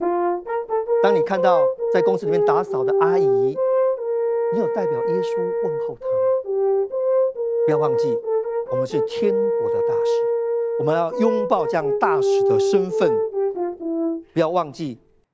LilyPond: \new Staff \with { instrumentName = "horn" } { \time 4/4 \tempo 4 = 135 f'4 ais'8 a'8 ais'4 c''4 | ais'4 gis'4 g'2 | c''4 ais'2.~ | ais'4. c''4 g'4 c''8~ |
c''8 ais'2 a'8 ais'8 c''8 | a'8 ais'2.~ ais'8~ | ais'4 b'4 ais'8 gis'8 g'4~ | g'4 a'4 g'8 f'8 e'4 | }